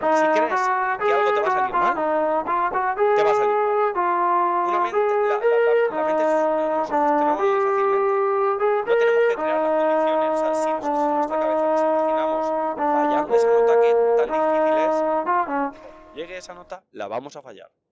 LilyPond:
\new Staff \with { instrumentName = "trombone" } { \time 4/4 \tempo 4 = 122 dis'4 fis'4 gis'4 fis'8 f'8 | dis'4 f'8 fis'8 gis'2 | f'2 gis'4 ais'4 | dis'2 d'4 g'4~ |
g'4. gis'8 ais'4 dis'4~ | dis'2 d'4 dis'4~ | dis'2 d'4 ais4~ | ais4 dis'2 f'8 cis'8 | }